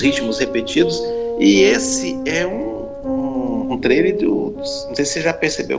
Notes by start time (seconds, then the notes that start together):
0.02 C#4
0.77 A#3
1.54 C4
2.30 C#4
3.03 C4
3.83 G#3
4.55 C#4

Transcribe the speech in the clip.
ritmos repetidos. E esse é um, um, um trailer do. Não sei se você já percebeu